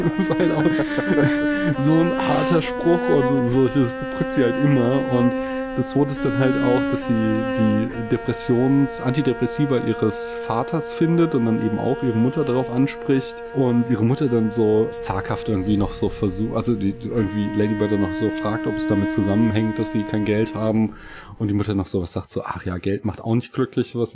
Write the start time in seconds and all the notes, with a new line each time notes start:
0.00 D#4
0.86 D4
1.74 C4
2.63 B3
3.53 C4
6.16 C#4
7.01 C4
7.93 A#3
17.17 D#4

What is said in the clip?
das ist halt auch so ein harter Spruch und so, solches drückt sie halt immer. Und das zweite ist dann halt auch, dass sie die Depressions-, Antidepressiva ihres Vaters findet und dann eben auch ihre Mutter darauf anspricht und ihre Mutter dann so zaghaft irgendwie noch so versucht, also die, irgendwie Ladybird dann noch so fragt, ob es damit zusammenhängt, dass sie kein Geld haben. Und die Mutter noch sowas sagt so, ach ja, Geld macht auch nicht glücklich, was